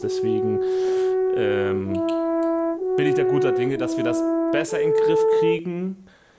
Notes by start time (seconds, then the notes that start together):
0.00 F#4
1.85 E4
2.77 F#4
3.73 E4
4.68 A4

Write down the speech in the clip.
Deswegen ähm, bin ich da guter Dinge, dass wir das besser in den Griff kriegen.